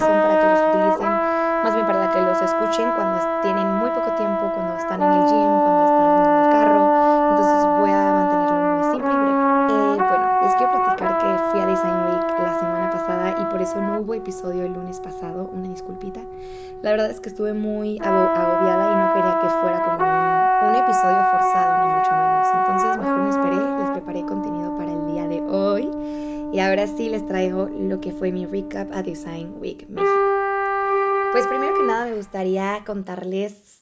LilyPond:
\new Staff \with { instrumentName = "trombone" } { \time 4/4 \tempo 4 = 60 dis'4 e'2.~ | e'4 d'2.~ | d'4 cis'4 fis'4 e'4~ | e'2 fis'2~ |
fis'2 e'2 | fis'2. cis'4 | d'1~ | d'2 g'2 | }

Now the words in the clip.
son para que los utilicen, más bien para que los escuchen cuando tienen muy poco tiempo, cuando están en el gym, cuando están en el carro. Entonces voy a mantenerlo muy simple y breve. Eh, bueno, les quiero platicar que fui a Design Week la semana pasada y por eso no hubo episodio el lunes pasado, una disculpita. La verdad es que estuve muy agobiada y no quería que fuera como un, un episodio forzado, ni mucho menos. Entonces mejor me esperé, les preparé contenido para el día de hoy y ahora sí les traigo lo que fue mi recap a Design Week México. Pues primero que nada me gustaría contarles